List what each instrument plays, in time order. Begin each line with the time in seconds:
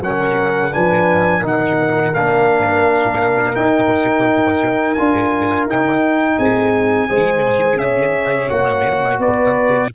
0.00 tuba F#3, trombone C#4, horn A#4, trumpet F#5
0.71 tuba F3, trombone D4, horn B4, trumpet G#5
1.39 tuba D#3, trombone D#4, horn A#4
1.46 trumpet F#5
2.13 tuba A#3, trombone D4, trumpet F5
3.55 trombone D#4, tuba D#4, trumpet G5
4.94 tuba D4, trombone F4, trumpet G#5
5.65 tuba D#4, trombone D#4, trumpet G5
6.37 tuba C4, horn G#4, trumpet G#5
7.08 tuba G#3, trombone G#4, horn C5
7.76 tuba C#4, horn C#5, trumpet E5
8.49 tuba A#3, trombone F#4, trumpet F#5
9.18 tuba B3, horn B4, trumpet D5